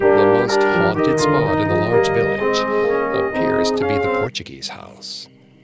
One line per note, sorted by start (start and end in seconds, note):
0.00 0.70 G3
0.00 0.48 A#3
0.00 0.47 D4
0.00 0.47 G4
0.47 0.94 D4
0.47 0.94 G4
0.47 0.94 A#4
0.73 0.92 F3
0.92 1.16 D#3
0.92 1.18 G4
0.92 1.67 A#4
0.92 3.81 D#5
1.18 1.43 D3
1.18 1.42 F4
1.44 1.68 D#3
1.44 1.90 D#4
1.68 1.91 F3
1.68 1.88 G#4
1.88 2.39 G3
1.88 2.38 A#3
1.88 2.35 A#4
2.37 2.83 G#3
2.37 2.87 C4
2.37 3.08 G#4
2.83 3.30 A#3
2.83 3.32 C#4
3.10 3.34 G4
3.32 3.81 C4
3.32 3.80 D#4
3.32 4.27 G#4
3.81 4.02 C#4
3.81 4.27 C#4
3.81 4.27 F5
4.02 4.26 C4